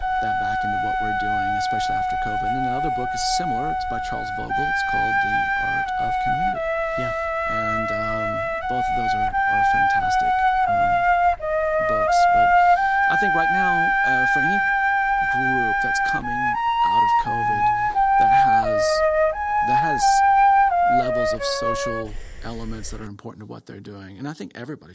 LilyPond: \new Staff \with { instrumentName = "flute" } { \time 4/4 \tempo 4 = 87 fis''1~ | fis''2~ fis''8 g''4.~ | g''8 fis''4 e''2~ e''8~ | e''8 fis''4 g''4 fis''4 f''8~ |
f''8 dis''4 f''4 g''4.~ | g''2.~ g''8 gis''8 | ais''4 gis''4 g''4 dis''4 | gis''4 g''4 f''8 dis''8 cis''4 | }